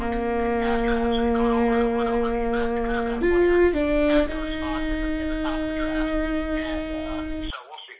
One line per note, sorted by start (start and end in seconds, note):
0.00 3.21 A#3
3.21 3.73 F4
3.73 4.27 D4
4.28 7.49 D#4